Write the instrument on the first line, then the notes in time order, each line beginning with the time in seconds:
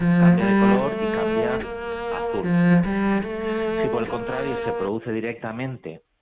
cello
0.00 F3
0.39 G3
0.79 A3
1.62 A#3
2.43 F3
2.84 G3
3.22 A3
4.08 A#3